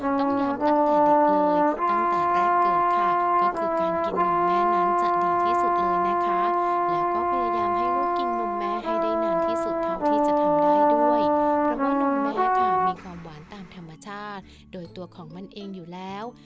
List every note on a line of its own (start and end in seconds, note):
0.00 0.59 C#4
0.59 1.76 D4
1.77 3.53 F4
3.53 4.12 E4
4.15 8.83 F4
8.83 10.00 E4
10.00 11.76 D4
11.76 12.35 C#4
12.36 12.95 F#4